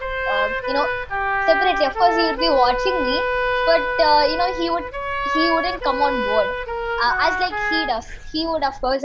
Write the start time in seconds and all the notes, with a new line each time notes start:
0.00 C5
0.62 B4
1.09 G4
1.94 A4
2.37 B4
4.92 C#5
5.81 B4
6.66 A#4
7.07 F#4
7.50 G#4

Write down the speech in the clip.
uh, you know, separately. Of course, he would be watching me, but uh, you know, he would he wouldn't come on board. Uh, as like he does, he would of course